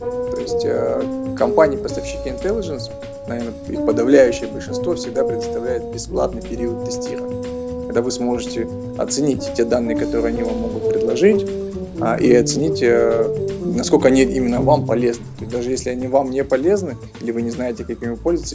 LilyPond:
\new Staff \with { instrumentName = "tuba" } { \time 4/4 \tempo 4 = 128 b4 ais4 c'4 gis4 | cis'1 | d'4 cis'4 b4 ais4~ | ais4 fis4 b2~ |
b1 | cis'4 d'4 b4 a4 | g4 fis8 e8 d4 g8 gis8 | a8 g8 f4 g4 c4 | }